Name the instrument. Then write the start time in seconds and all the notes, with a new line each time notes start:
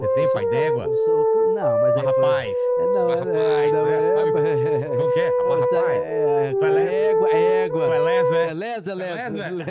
horn
0.00 C5
0.39 A#4
0.82 A4
1.60 D5
2.01 C5
2.43 B4
3.22 A4
4.85 B4
6.07 A4
6.48 G4
6.88 A4
7.69 B4